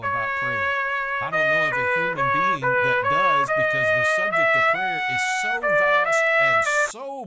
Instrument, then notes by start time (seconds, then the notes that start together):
trumpet
0.02 C#5
1.31 D#5
1.71 B4
2.16 C#5
2.62 B4
3.03 C#5
3.47 D#5
4.31 E5
4.74 F#5
5.62 D5
6.05 E5
6.65 D5